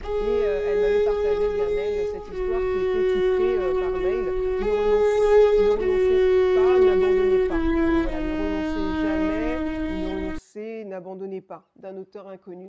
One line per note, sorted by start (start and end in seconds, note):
0.03 2.31 G#4
2.31 4.62 F#4
4.62 5.77 G#4
5.80 7.49 F#4
7.49 8.07 E4
8.07 10.37 D#4